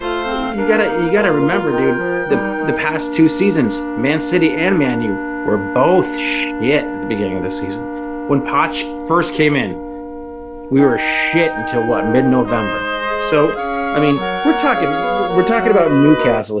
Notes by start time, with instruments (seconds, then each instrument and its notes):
0.00 bassoon A3, clarinet F4, oboe C5, flute F5
0.24 clarinet C4
0.55 bassoon A#3, clarinet D4, oboe A#4
0.84 clarinet D#4
1.13 bassoon A#2, clarinet F4
1.68 bassoon D#3, flute G5
1.97 bassoon F3
2.25 bassoon G3, clarinet D#4
2.57 bassoon D#3
2.81 bassoon A#3, clarinet D4, flute F5
10.74 clarinet D#4, bassoon D#4, flute G5
11.87 bassoon D#3
12.44 bassoon G#3, oboe C5, flute D#5
13.05 clarinet G#4
13.55 bassoon C#4, oboe C#5, flute F5
14.15 bassoon F#3, clarinet A#4, flute F#5
14.43 bassoon A#3
14.72 bassoon C#4, clarinet G#4, flute F5
15.00 bassoon B3
15.27 bassoon A#3, clarinet F#4, flute F#5
15.57 bassoon F#3
15.85 bassoon B3, oboe B4, flute D#5
16.16 bassoon A#3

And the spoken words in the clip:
You gotta you gotta remember, dude. The the past two seasons, Man City and Man U were both shit at the beginning of the season. When Poch first came in, we were shit until what mid November. So I mean, we're talking we're talking about Newcastle